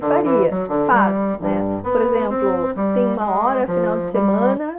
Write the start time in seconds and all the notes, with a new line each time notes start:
0.01 D3
0.24 E3
0.51 F#3
0.68 D3
0.91 G3
1.40 G2
1.83 B3
2.29 C4
2.75 G3
3.18 G#3
3.67 F3
4.12 G3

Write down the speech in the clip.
faria, faz, né? Por exemplo, tem uma hora final de semana,